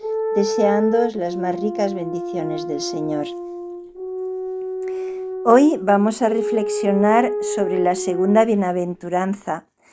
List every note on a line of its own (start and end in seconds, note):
0.00 1.13 A4
1.14 3.95 F4
3.95 6.21 F#4
6.21 7.90 G#4
7.90 8.47 F#4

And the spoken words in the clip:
deseándoos las más ricas bendiciones del Señor. Hoy vamos a reflexionar sobre la segunda bienaventuranza,